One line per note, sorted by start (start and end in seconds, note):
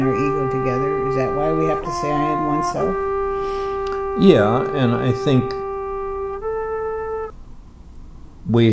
0.00 1.82 G4
1.84 2.75 F4
2.77 6.40 G4
6.40 7.30 A4